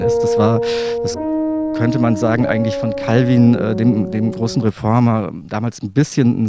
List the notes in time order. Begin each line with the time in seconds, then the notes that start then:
0.00 A#3
1.15 D#4
2.39 C#4
3.51 F#3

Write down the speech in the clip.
ist. Das war, das könnte man sagen, eigentlich von Calvin, äh, dem, dem großen Reformer, damals ein bisschen ein